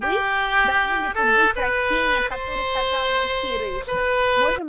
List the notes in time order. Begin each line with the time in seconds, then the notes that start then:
0.01 G4
1.15 A4
1.55 B4
2.30 C5
3.87 B4